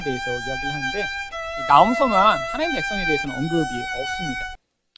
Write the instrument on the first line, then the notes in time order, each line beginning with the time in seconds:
violin
0.00 G5
1.31 E5
2.61 G5
3.26 F#5